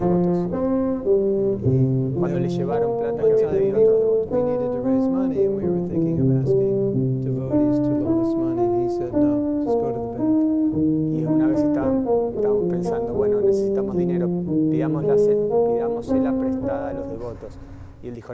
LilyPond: \new Staff \with { instrumentName = "tuba" } { \time 4/4 \tempo 4 = 112 f4 c'4 g4 c4 | f4 ais4 a8 g8 a4 | b4 c'4 g8 f8 e8 c8 | g4 c4 d'4 e'4 |
f'4 d'4 ais4 dis'4 | dis4 dis'8 d'8 c'8 ais8 gis8 f8 | ais8 gis8 g4 f4 dis4 | gis4 ais4 c'4 cis'4 | }